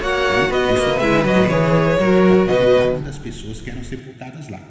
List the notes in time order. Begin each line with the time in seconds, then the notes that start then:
0.00 A#3 F#4 C#5 F#5
0.49 B3 B4 D#5
0.78 A#3
0.99 G#3 E4 E5
1.24 F#3 F#4 D#5
1.47 E3 G#4 C#5
1.98 F#3 F#4 A#4
2.47 B2 B4 D#5